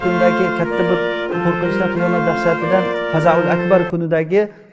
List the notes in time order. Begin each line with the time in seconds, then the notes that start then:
0.00 A3 F4 C5 F5
0.64 A#3 A#4 D5
1.29 F3 A4 C5
1.63 G3 A#4
1.95 A3 C5 F5
2.59 A#3 D5
2.93 A#4
3.25 F3 C5
3.58 A4